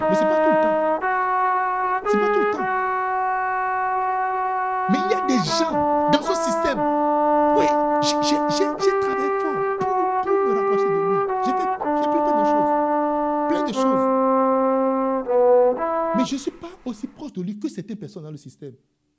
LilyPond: \new Staff \with { instrumentName = "trombone" } { \time 4/4 \tempo 4 = 118 dis'2 fis'2 | gis'4 fis'2.~ | fis'2~ fis'8. e'8 d'8.~ | d'16 e'4 d'2~ d'8.~ |
d'4~ d'16 g'2 fis'8.~ | fis'16 g'2 fis'4 d'8.~ | d'2. c'4~ | c'2 b4 e'4 | }